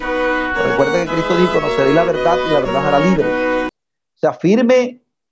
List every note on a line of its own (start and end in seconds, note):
0.00 0.53 B3
0.00 0.53 D#4
0.00 1.06 F#4
0.00 0.52 B4
0.53 1.05 A#3
0.53 1.06 C#4
0.53 0.78 C#5
0.78 1.05 F#5
1.05 1.58 G#3
1.05 1.60 G#4
1.05 1.58 B4
1.05 2.11 E5
1.58 2.12 A#3
1.58 2.94 F#4
1.58 2.11 C#5
2.12 2.64 B3
2.12 2.65 B4
2.12 2.64 D#5
2.64 3.17 F#3
2.64 3.19 A#4
2.64 3.17 C#5
2.94 3.19 C#4
3.18 3.69 B2
3.18 3.69 D#4
3.18 3.69 F#4
3.18 3.69 B4